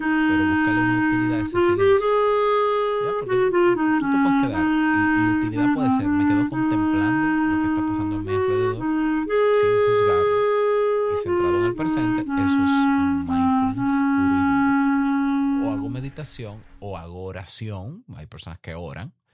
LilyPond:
\new Staff \with { instrumentName = "clarinet" } { \time 4/4 \tempo 4 = 120 dis'2. f'8 g'8 | gis'2~ gis'8 fis'8 f'8 dis'8 | cis'4 dis'2 d'8 c'8 | d'4 dis'2.~ |
dis'8 fis'4 dis'4 gis'4.~ | gis'2~ gis'8 f'4 dis'8~ | dis'8 cis'2 c'4 cis'8~ | cis'1 | }